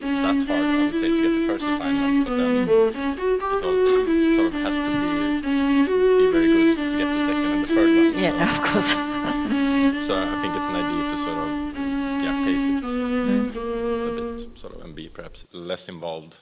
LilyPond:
\new Staff \with { instrumentName = "viola" } { \time 4/4 \tempo 4 = 133 cis'4 d'4 e'4. d'8 | cis'4 b4 a8 cis'8 fis'8 g'8 | fis'4 e'4 d'2 | cis'4 fis'4 e'4 d'4~ |
d'4 e'4 d'2~ | d'4 cis'4 d'2~ | d'2 cis'2~ | cis'8 b4. ais2 | }